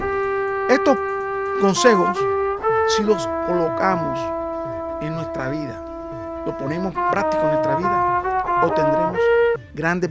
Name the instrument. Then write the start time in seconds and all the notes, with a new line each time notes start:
trombone
0.00 G4
1.75 F4
2.15 G4
2.62 A4
3.04 E4
6.94 F4
7.17 D#4
7.82 F4
8.23 F#4
8.46 F4
8.69 D#4
9.13 A#4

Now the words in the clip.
Estos consejos, si los colocamos en nuestra vida, lo ponemos práctico en nuestra vida, obtendremos grandes